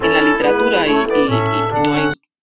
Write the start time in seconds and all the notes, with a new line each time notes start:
0.00 A3 C#4 E4 A4
0.39 G#3 B3 B4
0.85 A3 C#5
1.09 B3 D5
1.26 A2 C#4 A4 E5
1.70 D3 D4 F#5
1.92 C#4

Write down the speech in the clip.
en la literatura y, no hay